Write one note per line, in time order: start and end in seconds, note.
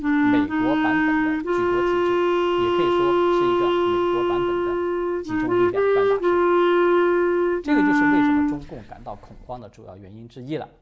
0.00 0.47 D4
0.47 1.42 D#4
1.44 5.24 F4
5.25 5.47 D#4
5.47 5.71 F4
5.72 6.19 G4
6.19 7.62 F4
7.63 8.58 D4